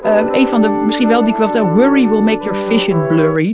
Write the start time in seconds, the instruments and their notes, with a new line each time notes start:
0.00 bassoon B3, trombone D4, horn G4, flute B4
0.28 bassoon C4
0.49 bassoon D4, flute A4
0.97 horn F#4
1.20 horn E4
1.46 bassoon D3, horn F#4
2.39 bassoon G3, horn G4, flute B4
2.65 bassoon F#3
2.87 bassoon E3, trombone E4, flute C#5